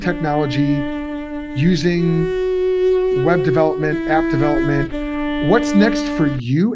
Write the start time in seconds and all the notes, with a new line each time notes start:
0.01 D4
1.97 F#4
3.91 E4
4.91 D4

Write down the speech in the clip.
technology, using web development, app development, what's next for you?